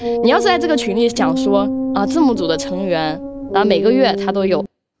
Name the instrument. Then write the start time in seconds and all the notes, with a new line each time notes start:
tuba
0.00 A#3
1.17 C4
2.34 C#4
3.49 G3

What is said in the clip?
你要是在这个群里讲说。啊，字幕组的成员，然后每个月他都有